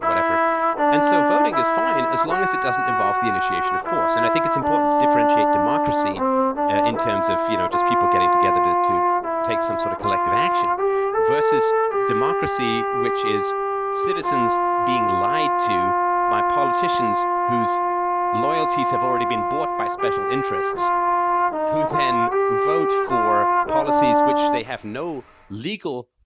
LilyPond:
\new Staff \with { instrumentName = "trombone" } { \time 4/4 \tempo 4 = 78 e'4 d'4 e'4 fis'4~ | fis'4 e'4 d'2 | c'8 d'8 e'4 f'2 | e'4 f'4 g'8 a'4 g'8~ |
g'2~ g'8 f'4.~ | f'1~ | f'2 g'4 f'4 | dis'8 f'8 g'4 f'8. dis'16 d'4 | }